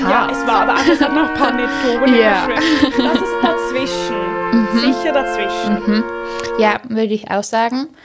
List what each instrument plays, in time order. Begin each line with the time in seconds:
0.00 bassoon A#3, clarinet C#4, oboe F4, flute A#4
0.97 clarinet D#4, bassoon D#4, oboe F#4
1.44 bassoon C#4
1.93 bassoon C4, oboe G4, flute C5
2.41 oboe A4
2.90 bassoon A#3, clarinet F4, oboe A#4, flute C#5
3.83 bassoon F3, flute C5
3.89 oboe A4
4.83 bassoon A3, oboe C5, flute F5
5.79 bassoon A#3, oboe A#4, flute C#5